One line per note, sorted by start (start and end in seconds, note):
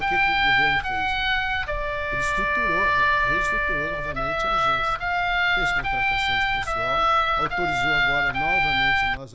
0.00 0.83 G5
0.83 1.66 F#5
1.67 4.15 D5
4.15 4.98 E5
4.99 5.83 F5
5.83 6.66 G5
6.66 7.49 E5
7.50 8.33 F5
8.34 9.17 G5